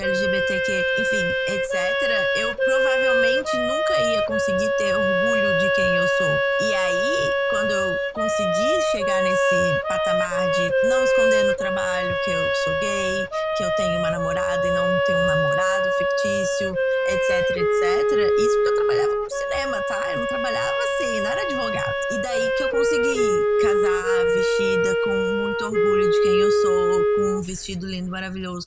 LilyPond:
\new Staff \with { instrumentName = "clarinet" } { \time 4/4 \tempo 4 = 70 c''2 cis''4 c''4 | dis''4 cis''2.~ | cis''4. dis''4 cis''4 dis''8 | cis''8 c''4 cis''2 dis''8~ |
dis''8 cis''2. c''8~ | c''8 gis'2 cis''4.~ | cis''2 c''8 ais'8 gis'4 | ais'2 gis'2 | }